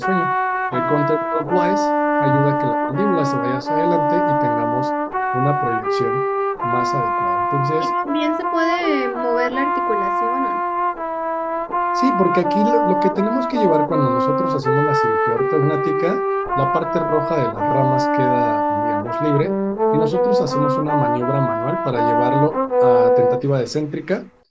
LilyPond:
\new Staff \with { instrumentName = "trombone" } { \time 4/4 \tempo 4 = 82 fis'4 e'4 d'2 | cis'4 d'2 fis'4 | g'4 f'2 e'8 f'8 | g'8 e'8 f'2 e'4 |
f'4 d'4 e'8 d'8 c'4 | a'4 g'4. f'8 e'4 | d'2 e'8 g8 a8 b8 | c'8 d'8 e'4 d'8. c'16 b4 | }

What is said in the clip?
sueño. El counterclockwise ayuda a que la mandíbula se vaya hacia adelante y tengamos una proyección más adecuada. Entonces. ¿Y también se puede mover la articulación o no? Sí, porque aquí lo, lo, que tenemos que llevar cuando nosotros hacemos la cirugía ortognática, la parte roja de las ramas queda, digamos, libre y nosotros hacemos una maniobra manual para llevarlo a tentativa descéntrica